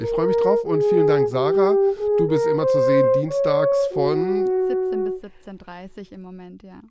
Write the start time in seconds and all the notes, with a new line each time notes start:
0.00 A#4
0.65 G#4
1.31 G4
1.96 G#4
2.28 A#4
2.59 C5
3.27 C#5
3.90 F#4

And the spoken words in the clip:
Ich freue mich drauf und vielen Dank, Sarah. Du bist immer zu sehen dienstags von 17 bis 17.30 im Moment, ja.